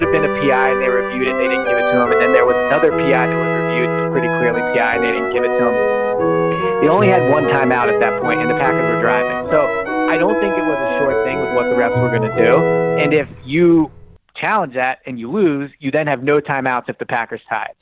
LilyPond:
<<
  \new Staff \with { instrumentName = "trumpet" } { \time 4/4 \tempo 4 = 146 d''2. e''8 fis''8 | g''4 e''4 dis''4 e''4~ | e''2 gis''4 fis''4~ | fis''8 e''8 dis''2 cis''4~ |
cis''4 dis''4. e''16 fis''16 dis''8 e''8 | fis''4 e''4 dis''4 e''4 | fis''4 gis''2 fis''4~ | fis''4.~ fis''16 e''2~ e''16 | }
  \new Staff \with { instrumentName = "horn" } { \time 4/4 b'2. c''4 | d''4 c''4 b'2~ | b'1 | fis'2 gis'2 |
fis'2. b'4~ | b'2.~ b'8 ais'8 | b'2 cis''4. a'8 | b'4. a'8 gis'2 | }
  \new Staff \with { instrumentName = "trombone" } { \time 4/4 g'1~ | g'4 fis'2 gis'4~ | gis'2 e'4 dis'4 | cis'4 b2. |
ais4 b4 cis'4 gis'4 | fis'4 gis'4 fis'4 e'4 | fis'4 e'2.~ | e'8 cis'8 dis'4 b2 | }
  \new Staff \with { instrumentName = "tuba" } { \time 4/4 g2. c'4 | b4 a4 b4 e4~ | e2. b4 | ais4 b4 gis4 e4 |
fis4 b,4 ais4 gis4 | dis4 e4 b4 cis'4 | dis'4 e'8 dis'8 cis'8 b8 a8 fis8 | b4 b,4 e2 | }
>>